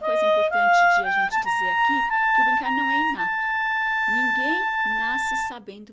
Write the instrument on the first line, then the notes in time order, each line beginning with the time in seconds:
clarinet
0.00 D#5
0.50 F5
1.03 G5
1.30 A5
1.44 A#5
2.09 A5
2.63 A#5
3.16 A5